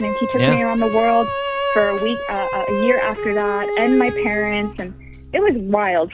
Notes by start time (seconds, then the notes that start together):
0.00 C5
0.78 C#5
2.35 C5
3.14 G#4